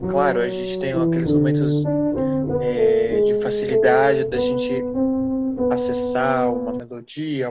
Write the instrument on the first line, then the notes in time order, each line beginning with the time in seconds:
tuba
0.01 F#3
0.93 E3
1.25 D3
1.84 D4
2.15 C4
2.49 B3
2.77 A3
3.10 G#3
3.69 A3
4.32 B3
4.94 C4
5.57 B3